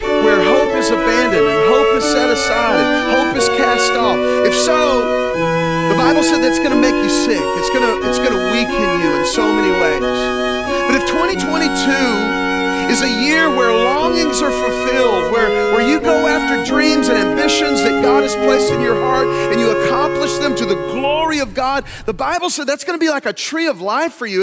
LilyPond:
<<
  \new Staff \with { instrumentName = "violin" } { \time 4/4 \tempo 4 = 90 d''4 e''2 fis''4 | g''4 fis''4 d''4 dis''4 | gis''2. ais''4 | gis''2 fis''4 gis''4~ |
gis''4 fis''2. | cis''4 dis''2 f''4 | fis''4 dis''4 f''4 dis''4 | cis''1 | }
  \new Staff \with { instrumentName = "violin" } { \time 4/4 a'4. b'8 cis''4 d''4~ | d''4 cis''4 b'2~ | b'2. ais'4 | dis''4 cis''8 b'8 ais'4 dis''4 |
cis''8 b'8 ais'2.~ | ais'4 b'2. | ais'4 gis'2.~ | gis'1 | }
  \new Staff \with { instrumentName = "clarinet" } { \time 4/4 fis'4 e'4 a'2 | d'8 e'8 fis'2. | e'2 f'4 fis'4~ | fis'4 f'4 fis'2 |
f'4 cis'2. | fis'2. gis'4 | cis'4 dis'4. cis'4 c'8 | f'1 | }
  \new Staff \with { instrumentName = "tuba" } { \time 4/4 d'4 cis'4 a4 d'8 cis'8 | b4 ais4 b2 | e4 e'4 d'4 cis'4 | b4 cis'4 dis'8 cis'8 b4 |
cis'4 fis2.~ | fis4 b4. ais8 gis4 | ais4 c'4 cis'4 gis4 | cis1 | }
>>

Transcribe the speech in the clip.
where hope is abandoned and hope is set aside and hope is cast off? If so, the Bible said that's going to make you sick. It's going to, it's going to weaken you in so many ways. But if 2022 is a year where longings are fulfilled, where, where you go after dreams and ambitions that God has placed in your heart and you accomplish them to the glory of God. The Bible said that's going to be like a tree of life for you.